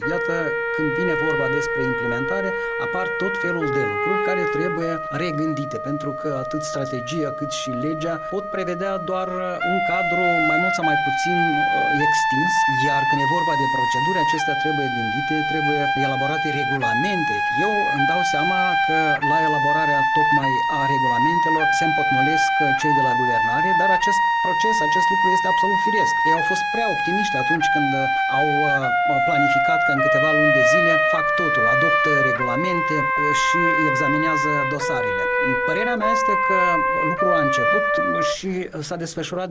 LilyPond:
\new Staff \with { instrumentName = "trumpet" } { \time 4/4 \tempo 4 = 50 ais'2. gis'4 | dis''1 | f''4 g''4 a''4 ais''4 | g''2 gis''4 g''4 |
a''4 ais''4 g''4 a''4 | ais''2 gis''4 g''4 | f''4 dis''4 d''4 c''4~ | c''4 b'4 c''4 d''4 | }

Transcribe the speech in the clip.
Iată, când vine vorba despre implementare, apar tot felul de lucruri care trebuie regândite, pentru că atât strategia cât și legea pot prevedea doar un cadru mai mult sau mai puțin uh, extins, iar când e vorba de proceduri, acestea trebuie trebuie gândite, trebuie elaborate regulamente. Eu îmi dau seama că la elaborarea tocmai a regulamentelor se împotmolesc cei de la guvernare, dar acest proces, acest lucru este absolut firesc. Ei au fost prea optimiști atunci când au planificat că în câteva luni de zile fac totul, adoptă regulamente și examinează dosarele. Părerea mea este că lucrul a început și s-a desfășurat